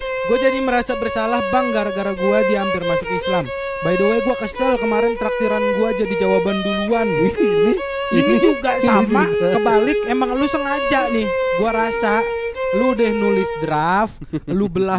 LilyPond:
\new Staff \with { instrumentName = "violin" } { \time 4/4 \tempo 4 = 139 c''2 cis''2~ | cis''4 c''4 cis''8 c''8 ais'8 c''8 | cis''2~ cis''8 b'8 ais'4 | b'2 ais'4 dis''4 |
ais'4 gis'4 cis''2 | c''4 gis'2. | cis''2 c''4 ais'4~ | ais'4 c''4 ais'2 | }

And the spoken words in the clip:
Gue jadi merasa bersalah bang gara-gara gua dia hampir masuk Islam. By the way, gua kesel kemarin traktiran gua jadi jawaban duluan. ini Ini juga ini sama, juga. kebalik. Emang lu sengaja nih. Gua rasa lu deh nulis draft, lu belah